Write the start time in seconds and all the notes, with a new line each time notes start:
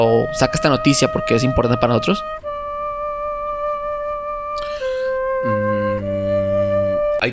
0.00 D#5
2.42 D5
4.79 C5
6.01 D5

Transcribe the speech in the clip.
o saca esta noticia porque es importante para nosotros. Mm, hay